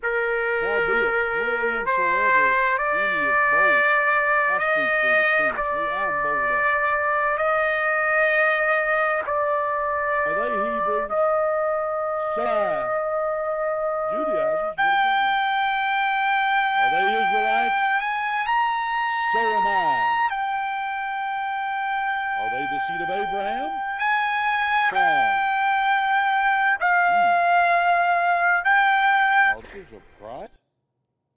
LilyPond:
\new Staff \with { instrumentName = "trumpet" } { \time 4/4 \tempo 4 = 65 ais'2 c''4 d''4~ | d''4 dis''4 d''2 | dis''2 d''2 | dis''1 |
g''2.~ g''8 gis''8 | ais''2 g''2~ | g''2 gis''4 g''4~ | g''4 f''2 g''4 | }